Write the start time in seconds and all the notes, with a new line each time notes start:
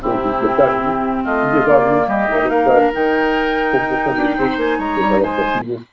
0.00 C3 C4 E4 G4
1.23 A3 F4 D#5
1.66 A#3 D5
2.07 G3 G4 D#5
2.28 D#3 D#4
2.48 A#3 A#4 F5
2.71 D4
2.92 D#3 D#4 G5
3.75 D#4
4.16 D4
4.37 C4 C5
4.57 A#3 G#5
4.78 G#3 C#5 A#5
5.00 G3
5.21 G#3 C5 G#5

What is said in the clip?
por dislocarnos y llevarnos a adoptar comportamientos desadaptativos